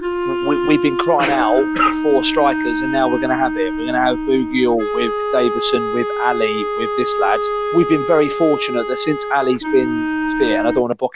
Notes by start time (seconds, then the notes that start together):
0.00 F4
1.19 D#4
4.77 G#4
9.61 D#4